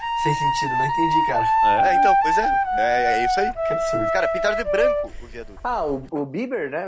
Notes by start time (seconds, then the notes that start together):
0.00 A#5
0.66 A5
0.88 A#5
1.33 A5
1.77 G5
2.21 A5
2.43 G5
2.64 F#5
3.55 E5
4.64 D5